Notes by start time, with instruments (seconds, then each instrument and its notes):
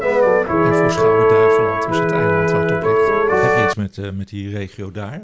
0.00 tuba G#3, trombone B3, horn B4, trumpet E5
0.21 tuba F#3, horn A4, trumpet D5
0.45 tuba E3, trombone E4, horn G#4, trumpet C#5
0.70 trumpet D5
0.94 tuba A3, horn A4, trumpet C#5
1.86 tuba E3, horn G#4, trumpet B4
2.81 tuba A3, horn A4, trumpet C#5
3.06 tuba G#3
3.28 tuba F#3, trombone F#4, trumpet D5